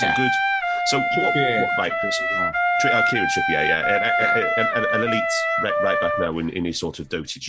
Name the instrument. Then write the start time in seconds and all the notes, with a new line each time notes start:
trumpet
0.00 G5
0.61 F5
1.89 E5
2.53 F5
3.14 G5
3.81 F5
4.41 E5
4.72 D5
5.05 E5
5.68 D5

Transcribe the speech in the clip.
some Yeah. good. So what, Trippier. what, right, Tri- uh, Kieran Trippier, yeah, and, and, and, and an elite right, right back now in, in his sort of dotage